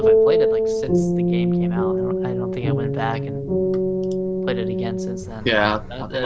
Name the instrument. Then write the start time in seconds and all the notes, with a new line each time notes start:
tuba
0.00 A3
0.88 F3
1.75 F#3
2.63 C#3
3.47 F#3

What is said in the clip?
if I played it like since the game came out. I don't I don't think I went back and played it again since then. Yeah, I Uh, think